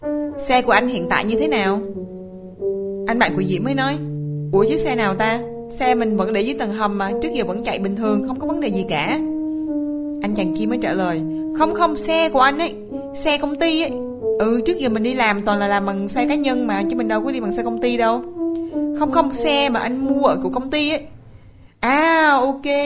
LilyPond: \new Staff \with { instrumentName = "tuba" } { \time 4/4 \tempo 4 = 93 d'8 cis'8 b4 a8 g8 fis4 | g4 d2 a4 | ais4 a2 ais4~ | ais8 c'8 d'8 ais8 dis'4 d'4 |
dis'2 gis2 | cis'4. b8 a4 gis4 | cis'4 d'4 e'4 f'4~ | f'8 e'8 d'8 c'8 ais4 c'4 | }